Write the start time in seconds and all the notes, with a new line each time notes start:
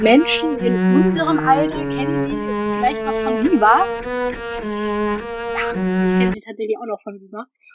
0.01 A#3
0.60 F#3
1.14 D#3
1.74 C#3
2.29 G#3
2.86 A3
3.47 A#3
4.03 B3
4.35 A#3
4.62 G#3
5.19 A#3
5.74 F#3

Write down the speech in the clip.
Menschen in unserem Alter kennen sie vielleicht noch von Viva. Yes. Ich kenne sie tatsächlich auch noch von Viva.